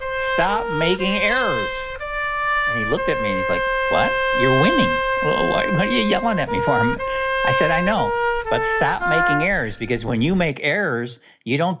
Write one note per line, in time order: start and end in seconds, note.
0.00 0.48 C5
0.48 0.98 A#4
0.98 1.98 C5
1.99 2.96 D5
2.96 6.46 C5
6.47 6.97 A#4
6.98 7.96 C5
7.96 8.44 A#4
8.44 8.94 A4
8.99 9.49 F4